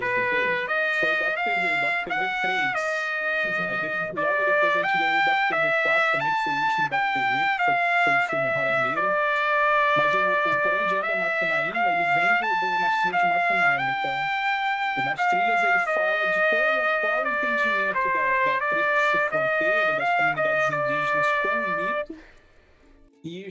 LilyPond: \new Staff \with { instrumentName = "trumpet" } { \time 4/4 \tempo 4 = 87 b'4 dis''4 f''4 fis''4 | dis''2 d''4 g''4 | e''4 a''4 g''4 f''4 | e''4 d''2. |
e''4 f''4 a''4 f''4 | g''2 f''4 dis''4~ | dis''4 d''4 c''4 d''4 | dis''4 f''8 dis''8 d''2 | }